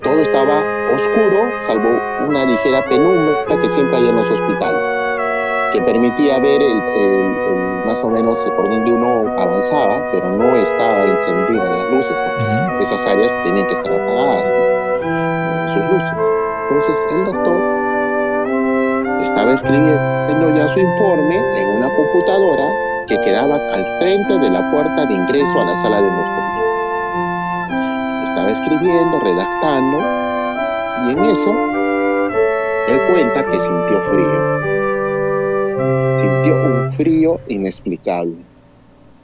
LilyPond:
<<
  \new Staff \with { instrumentName = "trumpet" } { \time 4/4 \tempo 4 = 52 dis''2 e''8 fis''8 gis''4 | fis''8 e''8 dis''2 cis''4 | dis''4 e''4 fis''4 dis''4 | e''4 g''4 c''4 d''4 |
e''8 f''8 g''4 a''2 | g''2 a''2 | g''4 a''4 g''4 f''4 | e''4 d''2 e''4 | }
  \new Staff \with { instrumentName = "horn" } { \time 4/4 c''2 cis''4 b'4 | cis''4 b'2 cis''4 | b'2 cis''4 b'4~ | b'2 a'4 g'4~ |
g'4 c''2. | d''4 c''2.~ | c''2 d''8 e''8 a'8 b'8 | cis''4 d''8 c''8 b'4 c''4 | }
  \new Staff \with { instrumentName = "trombone" } { \time 4/4 gis'4. fis'8 e'8 fis'8 gis'4 | fis'1~ | fis'4 gis'4 fis'2 | b4 e'2 d'4 |
c'8 d'8 e'4 f'2~ | f'4 e'4 f'2 | e'4 f'4. e'8 f'8 g'8 | a'2 g'2 | }
  \new Staff \with { instrumentName = "tuba" } { \time 4/4 gis2 cis'8 a8 f4 | ais4 b2 ais4 | b4 ais8 gis8 ais4 b4 | g8 fis8 e4 a4 b4 |
c'4 c4 f8 g8 a4 | ais4 c'4 f8 g8 a8 f8 | c'4 f'4 b8 cis'8 d'4 | a8 g8 f8 d8 g4 c4 | }
>>